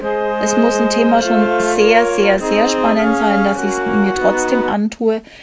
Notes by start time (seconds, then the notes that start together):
0.00 G#3 G#4 C5 D#5
1.19 A3 F4 F5
1.76 A#3 A#4 C#5
2.38 C4 D#4 G#4 D#5
2.97 C#4 F5
3.55 A#3 F#4 F#5
4.16 B3 D#4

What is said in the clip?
Es muss ein Thema schon sehr, sehr, sehr spannend sein, dass ich es mir trotzdem antue.